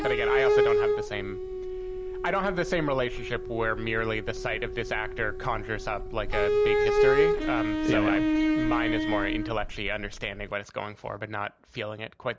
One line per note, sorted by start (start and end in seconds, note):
0.00 1.05 G#4
1.05 6.32 F#4
6.32 7.37 G#4
7.39 9.50 D#4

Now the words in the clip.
But again, I also don't have the same I don't have the same relationship where merely the sight of this actor conjures up like a big history. Um, so Yeah. I mine is more intellectually understanding what it's going for, but not feeling it quite